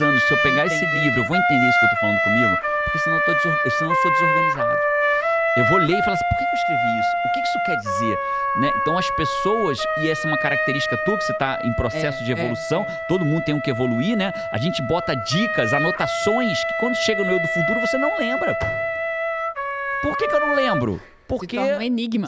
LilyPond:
\new Staff \with { instrumentName = "trumpet" } { \time 4/4 \tempo 4 = 92 d''4 e''4 f''4 e''4 | d''2 c''4 d''4 | e''4 f''2. | cis''2. dis''4~ |
dis''4. e''2~ e''8~ | e''2.~ e''8 dis''8~ | dis''8 e''2.~ e''8~ | e''2 cis''4 d''4 | }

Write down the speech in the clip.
anos, se eu pegar esse livro, eu vou entender isso que eu estou falando comigo? Porque senão eu, tô desor- senão eu sou desorganizado. Eu vou ler e falar assim, por que eu escrevi isso? O que isso quer dizer? Né? Então, as pessoas, e essa é uma característica tua, que você está em processo É, de é, evolução, é. todo mundo tem um que evoluir, né? A gente bota dicas, anotações, que quando chega no eu do futuro, você não lembra. Por que, que eu não lembro? Porque torna um enigma.